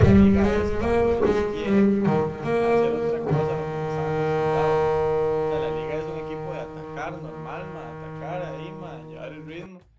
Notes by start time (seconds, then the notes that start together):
0.02 G3
0.43 G#3
0.81 A#3
1.25 G#3
1.65 G3
2.05 D#3
2.43 A#3
3.30 D#3